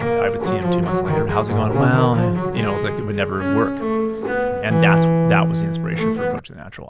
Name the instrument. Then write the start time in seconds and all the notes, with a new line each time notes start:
double bass
0.00 A#3
0.44 F#3
0.63 F3
0.86 F#3
1.08 D#3
1.27 G#3
1.48 G#2
1.74 C#3
1.93 D#3
2.15 F3
2.35 F#3
2.56 G#3
3.38 C#4
3.80 A3
4.27 B3
4.69 E3
5.98 A3
6.16 B3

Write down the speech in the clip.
i would see them two months later how's it going? Well eh," you know it's like it would never work. And that's that was the inspiration for approach the natural.